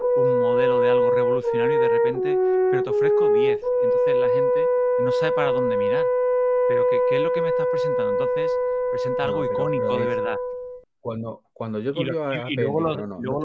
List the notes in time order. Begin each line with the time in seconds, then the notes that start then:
0.00 B4
1.43 A#4
2.14 F#4
2.85 G#4
3.62 B4